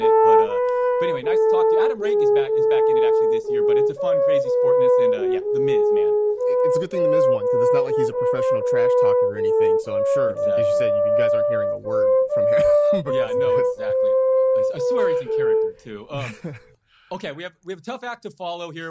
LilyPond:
\new Staff \with { instrumentName = "horn" } { \time 4/4 \tempo 4 = 122 a'4 b'4. a'4. | gis'4 a'2 gis'4 | cis''4 b'4. fis'8 gis'4~ | gis'4 b'4 c''4 b'4 |
a'8 b'8 c''8 b'4. a'4 | cis''4 d''2. | c''4 d''4. c''8 b'4 | c''2 b'4 a'4 | }